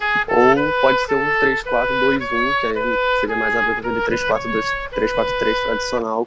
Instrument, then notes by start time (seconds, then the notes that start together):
oboe
0.00 G#4
0.28 A4
0.56 B4
1.08 A4
1.65 B4
2.19 C#5
2.74 B4
3.28 G#4
3.83 A#4
4.09 B4
4.33 C#5
4.92 B4